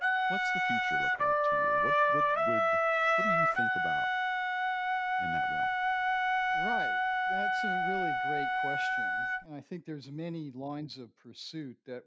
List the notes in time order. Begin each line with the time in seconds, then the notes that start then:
0.00 F#5
1.19 D5
2.35 E5
3.55 F#5